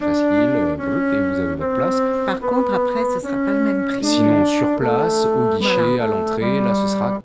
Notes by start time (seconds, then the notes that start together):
0.00 D4
0.77 C#4
1.59 C4
2.40 B3
3.22 C#4
4.01 D4
4.80 A3
5.60 B3
5.98 A3
6.40 G3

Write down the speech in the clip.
facile, euh, et vous avez votre place. Par contre, après, ce sera pas le même prix. Sinon, euh, sur place, au guichet, Voilà. à l'entrée, là, ce sera